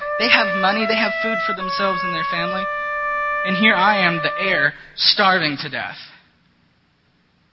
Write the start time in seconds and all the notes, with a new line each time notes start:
0.00 D5
0.79 E5
1.58 C#5
2.35 D5